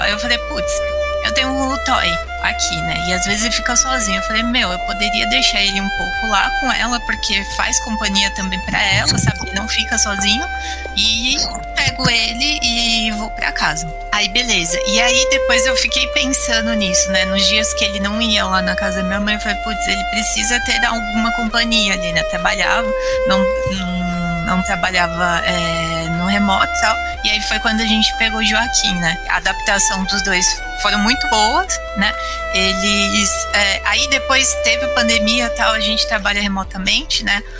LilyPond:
\new Staff \with { instrumentName = "violin" } { \time 4/4 \tempo 4 = 53 d''4. e''8 f''4 e''4 | f''4 g''4 a''2 | g''2 f''2~ | f''4 c''4 d''2 |
dis''4 f''4 g''8 f''8 dis''4 | c''4 f''4 e''4 f''4 | g''2 a''8 g''16 a''16 fis''4 | e''2 d''2 | }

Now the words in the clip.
Aí eu falei, putz, eu tenho um toy aqui, né? E às vezes ele fica sozinho. Eu falei, meu, eu poderia deixar ele um pouco lá com ela, porque faz companhia também para ela, sabe? Ele não fica sozinho. E pego ele e vou para casa. Aí, beleza. E aí, depois eu fiquei pensando nisso, né? Nos dias que ele não ia lá na casa da minha mãe, eu falei, putz, ele precisa ter alguma companhia ali, né? Trabalhava, não, não, não trabalhava é, no remoto e tal. E aí foi quando a gente pegou o Joaquim, né? A adaptação dos dois foram muito boas, né? Eles. É, aí depois teve pandemia tal, a gente trabalha remotamente, né?